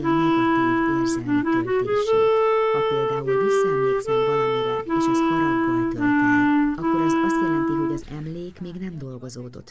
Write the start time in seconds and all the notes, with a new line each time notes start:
0.00 E4
1.23 D4
1.43 E4
1.64 F#4
1.84 G#4
2.05 A4
3.24 G4
4.04 A4
4.86 E4
5.96 D4
6.78 E4